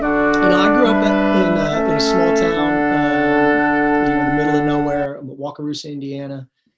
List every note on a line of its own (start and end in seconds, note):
0.00 0.83 D3
0.00 1.69 D4
0.00 0.85 F#4
0.00 0.84 D5
0.83 1.68 G3
0.83 1.69 B4
0.83 2.53 E5
1.70 2.54 A3
1.70 2.54 C#4
1.70 5.06 A4
2.54 5.06 D3
2.54 5.06 D4
2.54 5.06 F#5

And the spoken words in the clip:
you know, I grew up in uh, in a small town, um, you know, in the middle of nowhere, Wakarusa, Indiana,